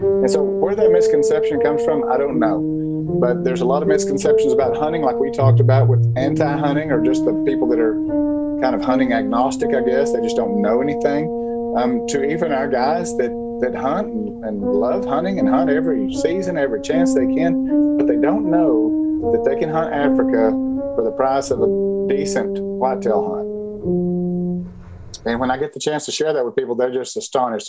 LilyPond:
\new Staff \with { instrumentName = "tuba" } { \time 4/4 \tempo 4 = 78 g4 a4 ais4 dis4 | f4 g8 a8 ais4 ais,4 | dis4 dis'4. d'4 c'8~ | c'8 ais2.~ ais8~ |
ais2. b4 | c'4 cis'4 c'4 d'4 | dis'4 ais4 c'4 cis'4 | g2 gis4 f4 | }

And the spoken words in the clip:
And so where that misconception comes from, I don't know but there's a lot of misconceptions about hunting, like we talked about with anti hunting or just the people that are kind of hunting agnostic, I guess. They just don't know anything. Um, to even our guys that, that hunt and, and love hunting and hunt every season, every chance they can, but they don't know that they can hunt Africa for the price of a decent whitetail hunt. And when I get the chance to share that with people, they're just astonished.